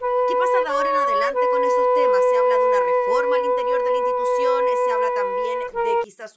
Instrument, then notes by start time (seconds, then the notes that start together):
saxophone
0.00 B4
0.66 C#5
1.33 B4
5.73 A#4